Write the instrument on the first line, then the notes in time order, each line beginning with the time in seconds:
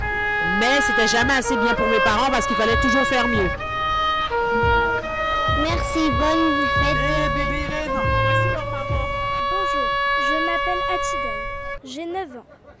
oboe
0.00 G#4
1.44 A#4
1.76 C5
2.14 C#5
3.58 D#5
4.30 A#4
5.02 D#5
5.68 C#5
7.86 C5
8.58 C#5